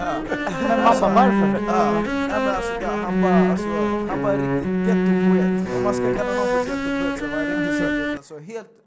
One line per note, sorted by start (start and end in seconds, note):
0.00 0.25 D#4
0.28 0.51 D4
0.51 1.02 C4
1.04 1.55 G3
1.56 2.05 G#3
2.05 2.30 C#4
2.30 2.54 C4
2.54 2.79 A#3
2.83 3.07 G#3
3.07 3.56 F#3
3.56 4.07 G#3
4.14 4.63 C#3
4.63 5.65 F#3
5.65 6.16 B2
6.16 6.67 B3
6.67 7.18 C#4
7.19 8.17 D4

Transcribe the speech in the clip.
Ja. Men man bara, varför? Ja. Ja, men alltså, det, han, bara, alltså, han var en riktig gettopoet. Om man ska kalla någon för gettopoet så var han riktigt så, det, alltså, helt